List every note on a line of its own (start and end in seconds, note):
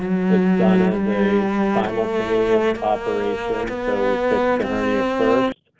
0.00 0.91 F#3
0.91 1.84 G3
1.86 2.75 A3
2.75 3.67 A#3
3.68 4.60 B3
4.62 5.52 C4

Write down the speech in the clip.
It's done as a simultaneous operation, so we fix the hernia first